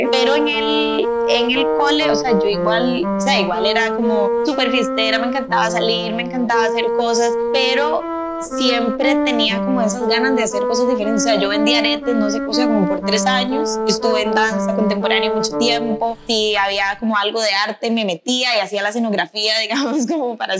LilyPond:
\new Staff \with { instrumentName = "bassoon" } { \time 4/4 \tempo 4 = 120 ais4 a4 ais4 dis4 | d8 dis8 f4 g4 a4 | ais4 c'2 f4~ | f4 ais2. |
e'4 c'4 d'4 g4 | a4 b4 cis'4 d'4 | cis'4 d'4 g4 a4 | b8 a8 g4 a4 d4 | }